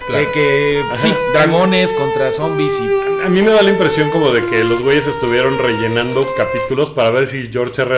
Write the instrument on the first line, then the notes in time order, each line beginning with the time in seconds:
violin
0.00 B4
0.73 A#4
0.95 B4
1.46 A4
2.40 G4
3.39 A4
4.35 F4
4.81 A#4
6.22 C5